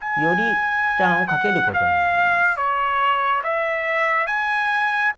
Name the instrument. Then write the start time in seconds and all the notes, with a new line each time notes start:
trumpet
0.00 G#5
1.27 F#5
1.73 F5
2.56 C#5
3.43 E5
4.26 G#5